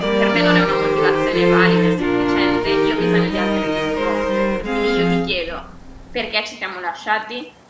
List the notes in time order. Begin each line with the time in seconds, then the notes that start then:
0.00 G3 A#3 A#4 D5
0.33 F3 D4
0.66 D#3 G4 C5
0.96 A4
1.14 G4
1.32 F3 F4 A4
1.68 D#4
1.97 A#2 D4 F4 A#4
2.61 D#3 D#4 G4
2.95 F3 G#4
3.29 G3 A#4 D#5
3.64 D#3
3.95 G#3 C5
4.26 G3
4.61 G#3 C4 G#4 F5
4.96 F3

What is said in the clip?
per me non è una motivazione valida e sufficiente, io ho bisogno di altre risposte. Quindi io ti chiedo perché ci siamo lasciati,